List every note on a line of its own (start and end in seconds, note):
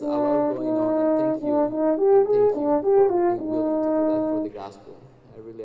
0.00 0.55 D4
0.55 1.39 D#4
1.41 1.69 D4
1.69 1.97 D#4
1.97 2.25 G4
2.25 2.53 G#4
2.55 2.82 D4
2.82 3.09 G4
3.09 3.37 F4
3.38 4.50 D#4